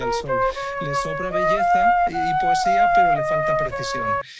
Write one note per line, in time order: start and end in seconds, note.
0.00 0.24 A#4
0.27 0.53 C5
0.54 1.31 C#5
1.31 1.56 D#5
1.56 2.09 F5
2.12 2.64 F#5
2.64 3.15 F5
3.15 3.68 D#5
3.70 4.22 C#5